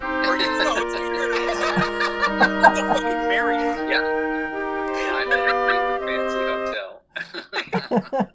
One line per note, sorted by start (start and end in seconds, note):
0.00 0.75 C4
0.00 0.75 D#4
0.00 0.37 G4
0.00 0.75 C5
0.38 0.73 A4
0.73 1.50 A#3
0.73 2.25 F4
0.73 4.85 A#4
0.73 2.25 D5
1.53 2.25 G#3
2.25 3.00 G3
2.25 3.38 D#4
2.25 3.00 D#5
3.01 3.73 A#3
3.01 3.75 F5
3.38 3.75 D4
3.73 4.48 D#3
3.73 4.50 D#4
3.73 5.25 G5
4.50 5.23 D#4
4.50 6.74 G4
4.86 5.24 C5
5.23 5.98 B3
5.23 6.00 D5
5.23 5.99 F5
5.99 6.74 C4
5.99 6.74 C5
5.99 6.74 D#5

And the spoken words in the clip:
or you no, it's you're in a hotel. You're the fucking Marriott. Yeah. Yeah. I'm in a really fancy hotel.